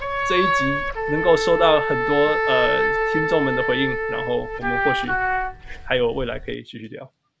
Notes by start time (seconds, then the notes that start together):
0.00 C#5
0.95 A4
4.61 G4
5.06 F#4